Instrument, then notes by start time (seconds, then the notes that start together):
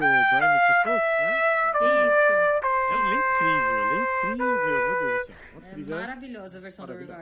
trumpet
0.00 G5
0.41 F5
0.85 E5
1.73 D5
2.62 C5
4.38 B4